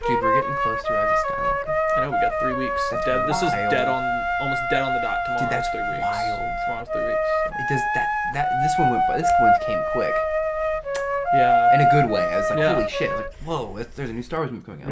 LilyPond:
\new Staff \with { instrumentName = "flute" } { \time 4/4 \tempo 4 = 144 ais'8 c''8 cis''4 dis''4 cis''4 | dis''4 f''8 dis''8 cis''4 dis''4 | f''1~ | f''1~ |
f''8 dis''4. gis''2 | fis''2 f''4 dis''4~ | dis''2 cis''4 f''4~ | f''4 dis''2 cis''4 | }